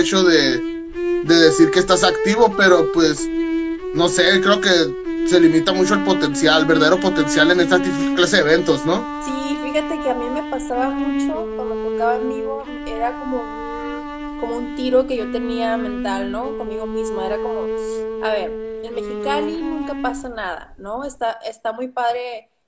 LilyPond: \new Staff \with { instrumentName = "viola" } { \time 4/4 \tempo 4 = 95 e'4. f'8 g'4 a'4 | g'8. f'16 e'4 fis'2 | e'4 d'4 cis'4 d'4 | cis'4 d'2.~ |
d'4 cis'4 a2 | d'1 | b2 a2~ | a2 gis4 cis'4 | }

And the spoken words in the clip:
hecho de, de decir que estás activo, pero pues, no sé, creo que se limita mucho el potencial, verdadero potencial en esta clase de eventos, ¿no? Sí, fíjate que a mí me pasaba mucho cuando tocaba en vivo, era como un, como un tiro que yo tenía mental, ¿no? Conmigo misma, era como, a ver, en Mexicali nunca pasa nada, ¿no? Está, está muy padre